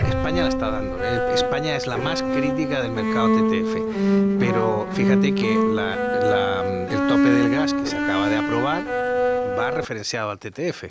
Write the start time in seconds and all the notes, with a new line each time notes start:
0.01 C4
0.97 B3
1.98 C4
2.95 A3
3.93 G3
4.43 F#3
4.93 G3
5.42 A3
5.91 B3
6.88 C#4
7.87 D4
8.85 B3